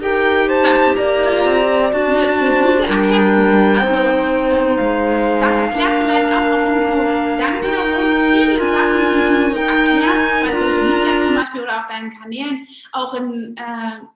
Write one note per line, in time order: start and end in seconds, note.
0.00 0.95 D#4
0.00 1.91 G4
0.00 0.47 A#4
0.00 0.48 G5
0.47 0.95 C5
0.47 0.95 A5
0.95 1.44 A#3
0.95 2.40 D5
0.95 1.90 A#5
1.44 1.92 C4
1.91 2.88 D4
1.91 2.85 F#4
1.91 2.87 A5
2.40 2.86 C5
2.85 3.83 G3
2.85 3.80 D4
2.85 3.80 A#4
2.85 4.76 G5
3.80 4.78 C4
3.80 5.71 D#4
3.80 5.71 C5
4.76 5.71 G#3
4.76 7.61 F5
5.71 7.62 A#3
5.71 7.62 D4
5.71 11.42 A#4
7.61 8.60 D#4
7.61 8.56 D#4
7.61 8.57 G5
8.56 9.51 D4
8.56 9.51 F4
8.56 9.54 G#5
9.51 10.46 D#4
9.51 10.49 D#4
9.51 10.01 G5
10.01 10.48 G#5
10.48 11.42 D4
10.48 11.42 F4
10.48 11.42 A#5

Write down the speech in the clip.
Das ist eine äh, ne, ne gute Erkenntnis. Also ähm, das erklärt vielleicht auch, warum du dann wiederum viele Sachen, die du erklärst bei Social Media zum Beispiel oder auf deinen Kanälen, auch in äh,